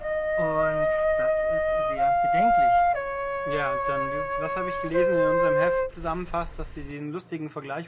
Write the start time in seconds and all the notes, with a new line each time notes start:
0.00 D#5
1.96 F5
2.94 C#5
4.93 C5